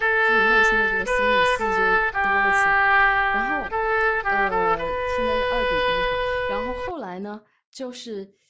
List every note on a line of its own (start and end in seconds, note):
0.00 1.05 A4
1.05 1.59 B4
1.59 2.12 A4
2.13 3.70 G4
3.70 4.24 A4
4.24 4.50 G4
4.50 4.76 A4
4.78 6.90 B4